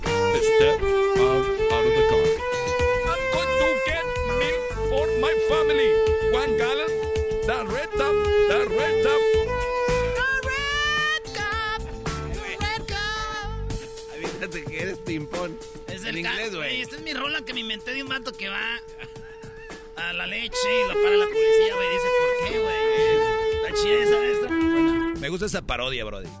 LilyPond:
\new Staff \with { instrumentName = "violin" } { \time 4/4 \tempo 4 = 76 ais'8 a'8 g'4 a'4 b'4 | c''4 b'4 a'2~ | a'2 gis'4 a'4 | b'4 a'2.~ |
a'1~ | a'1~ | a'2 b'8 gis'8 a'8 b'8~ | b'8 a'4. gis'4 e'4 | }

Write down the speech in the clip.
step out, out of the car. I'm going to get milk for my family. One gallon. The red top. The red top. The red cup, the red cup. Aviéntate que eres ping-pong. Es en el inglés, güey. Esta es mi rola que me inventé de un vato que va a la leche y lo para la policía, güey. Dice, ¿por qué, güey? Está chida esa esto. Está buena. Me gusta esa parodia, Brody.